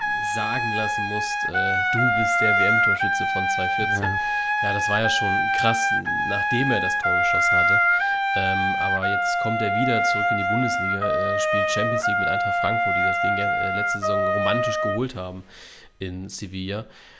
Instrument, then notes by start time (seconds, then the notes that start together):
trumpet
0.00 G#5
1.53 F#5
1.97 F5
2.99 G5
4.01 G#5
5.02 G5
6.04 G#5
7.02 F5
8.00 G5
9.01 F5
11.00 D#5
12.02 F5
14.01 D#5